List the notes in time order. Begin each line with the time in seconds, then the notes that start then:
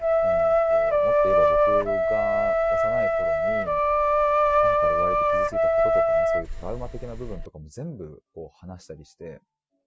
0.00 E5
0.91 D5
1.84 E5
3.65 D5
5.51 E5